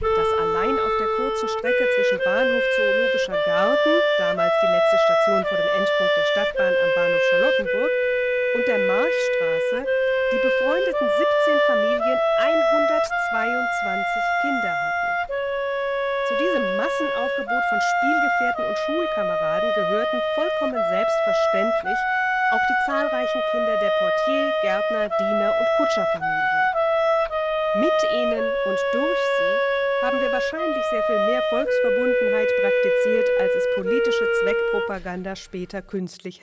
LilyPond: \new Staff \with { instrumentName = "clarinet" } { \time 4/4 \tempo 4 = 55 a'4. b'8 c''4 d''4 | e''4 d''4 c''4 b'4~ | b'4 c''4 d''4 e''4 | f''2 cis''2 |
f''4 dis''2 e''4 | fis''4 dis''2 e''4 | fis''8 e''8 dis''4 cis''2 | dis''4 b'2 ais'4 | }